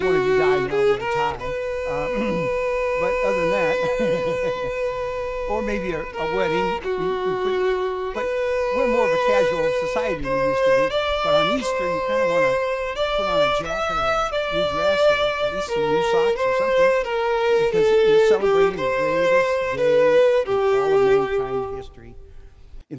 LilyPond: \new Staff \with { instrumentName = "violin" } { \time 4/4 \tempo 4 = 88 fis'4 gis'8 ais'8 b'2~ | b'1~ | b'4 ais'4 fis'2 | b'2. c''4 |
d''4 c''2 d''4 | e''4 d''2 ais'4 | c''4 ais'4 a'4 g'8 c''8~ | c''4 b'4 g'2 | }